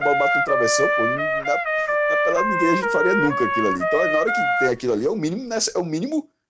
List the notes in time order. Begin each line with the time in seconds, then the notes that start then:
0.00 F5
0.46 D5
1.17 D#5
1.44 F5
1.65 D#5
1.87 D5
2.36 C5
2.81 A#4
3.29 C#5
3.80 D#5
4.26 F5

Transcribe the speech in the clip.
bola bate no travessão, pô, na, na pelada ninguém a gente faria nunca aquilo ali. Então, na hora que tem aquilo ali, é o mínimo, nessa, é o mínimo